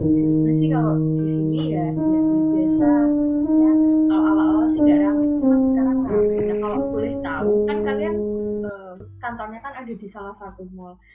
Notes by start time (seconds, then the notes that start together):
0.00 D#3
1.96 D#4
2.79 D4
3.44 D#4
4.77 D4
5.40 C4
6.08 G#3
6.74 C#4
7.38 G#3